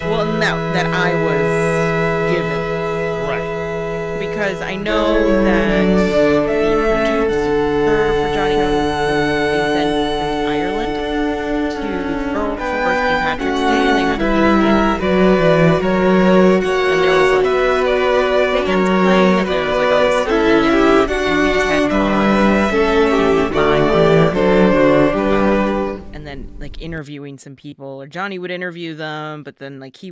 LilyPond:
<<
  \new Staff \with { instrumentName = "violin" } { \time 4/4 \tempo 4 = 74 e''1~ | e''2 cis''4 d''4 | e''4 fis''2.~ | fis''2.~ fis''8 g''8~ |
g''8 fis''4 e''4 d''4 cis''8~ | cis''8 fis''4 e''8 d''4 cis''4 | d''4 e''4 fis''4 e''4~ | e''4 d''4 c''4 b'4 | }
  \new Staff \with { instrumentName = "violin" } { \time 4/4 b'1~ | b'2 a'2~ | a'1~ | a'2.~ a'8 b'8~ |
b'8 fis'4 b'8 ais'8 b'4 ais'8~ | ais'8 cis''4 b'4. ais'4 | b'4 a'8 g'8 fis'4 b'4 | a'8 g'8 fis'8 g'8 a'8 fis'8 g'4 | }
  \new Staff \with { instrumentName = "viola" } { \time 4/4 gis'1~ | gis'2 e'4 d'4~ | d'8 cis'8 d'2.~ | d'1~ |
d'8 cis'4 e'4 fis'4.~ | fis'1~ | fis'4 e'4 d'2 | cis'4 a4 d'2 | }
  \new Staff \with { instrumentName = "cello" } { \time 4/4 e1~ | e2 a8 g8 fis8 d8 | a4 d2.~ | d4. d'4 cis'4 b8~ |
b8 a4 g4 fis8 e8 fis8~ | fis8 ais4 b4. fis4 | b4 cis'4 d'4 g4 | a4 d8 e8 fis8 d8 g4 | }
>>